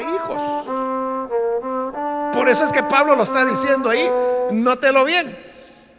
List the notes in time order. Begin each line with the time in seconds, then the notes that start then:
0.00 E4
0.31 D4
0.66 C4
1.28 A#3
1.60 C4
1.94 D4
3.25 C4
3.91 B3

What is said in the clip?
hijos. Por eso es que Pablo lo está diciendo ahí, nótelo bien.